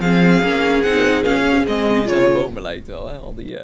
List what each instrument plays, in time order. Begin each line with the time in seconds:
0.00 cello F3, viola C4, violin G#4 F5
0.42 cello A#3, viola C#4
0.82 cello C4, viola D#4, violin F#5
1.24 viola C#4, cello C#4, violin F5
1.67 cello G#3, viola C4, violin D#5
2.04 cello C#3, viola F4, violin C#5